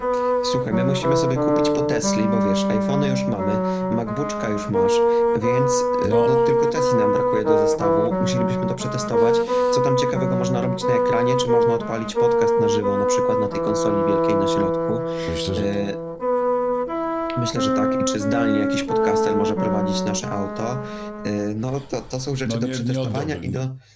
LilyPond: \new Staff \with { instrumentName = "bassoon" } { \time 4/4 \tempo 4 = 89 b4 fis8 e8 d4 g4~ | g4 fis4 gis4 ais4 | b4 ais4 b4 dis8 e8 | fis4 gis8 ais8 b4 fis4 |
b4 ais8 gis8 ais4 b4 | e1 | b4 e'4 c'4 cis'4 | a4 fis4 gis2 | }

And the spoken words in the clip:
Słuchaj, my musimy sobie kupić po Tesli, bo wiesz, iPhony już mamy, MacBooka już masz, więc y, No. no. tylko Tesli nam brakuje do zestawu. Musielibyśmy to przetestować. Co tam ciekawego można robić na ekranie? Czy można odpalić podcast na żywo, na przykład na tej konsoli wielkiej na środku? Myślę, że E, Myślę, że tak. I czy zdalnie jakiś podcaster może prowadzić nasze auto? E, No to, to są rzeczy No do nie- nie przetestowania i do...